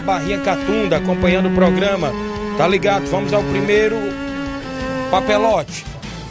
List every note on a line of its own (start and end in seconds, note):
0.00 0.92 C#4
0.93 1.84 F#3
1.84 2.77 G#3
2.78 3.70 C#3
3.70 4.62 C#4
4.63 5.53 C4